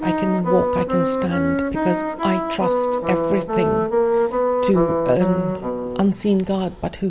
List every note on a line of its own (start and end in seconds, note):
0.00 0.43 D#4
0.43 0.86 B3
0.87 1.29 C4
1.29 1.71 C#4
1.74 2.17 D#4
2.17 2.58 E4
2.58 3.01 B3
3.01 3.44 E3
3.47 3.90 A3
3.90 4.29 A#3
4.29 4.72 B3
4.73 5.16 E3
5.19 5.60 F#3
5.60 6.03 B2